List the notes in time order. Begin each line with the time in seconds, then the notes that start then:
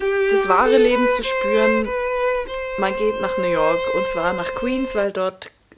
0.00 G4
0.63 A4
0.90 B4
1.22 C5
1.84 B4
2.47 C5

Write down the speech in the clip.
das wahre Leben zu spüren. Man geht nach New York und zwar nach Queens, weil dort